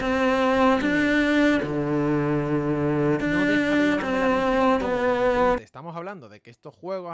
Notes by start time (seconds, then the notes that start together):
0.00 C4
0.81 D4
1.63 D3
3.20 D4
4.01 C4
4.80 B3